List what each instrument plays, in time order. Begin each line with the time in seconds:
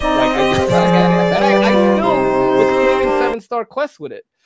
0.00 cello C4, saxophone D#4, horn D5, violin D#5
0.34 saxophone G4, horn C5
0.67 cello F3, saxophone G#4, violin D5
1.34 cello G3, saxophone G4, horn B4
1.68 saxophone F4
2.00 cello C3, saxophone D#4, horn G4, violin C5
2.69 cello C4
3.01 cello A#3, saxophone D4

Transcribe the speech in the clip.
Like I just suck at it, but I, I still was clearing seven star quests with it.